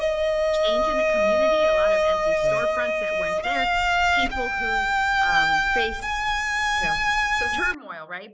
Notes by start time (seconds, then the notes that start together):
0.00 D#5
3.42 F5
4.31 G5
6.02 G#5